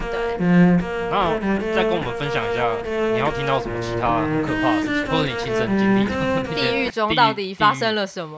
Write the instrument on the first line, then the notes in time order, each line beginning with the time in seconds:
cello
0.00 A#3
0.39 F3
0.80 A#3
1.24 A3
1.41 G3
1.60 A3
2.05 A#3
2.84 A3
3.28 A#3
3.65 A#2
4.07 D#3
4.47 D#4
4.86 D4
5.06 C4
5.27 A#3
5.47 A3
5.67 G3
6.08 C4
6.45 A#3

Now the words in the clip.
对，那再跟我们分享一下，你要听到什么其他很可怕的事情，或者你亲身经历到地狱中到底发生了什么？